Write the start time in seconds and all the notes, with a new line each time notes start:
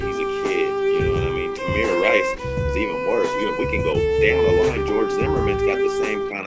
0.00 G4
1.57 C5
2.38 B4
3.94 A4
4.74 G4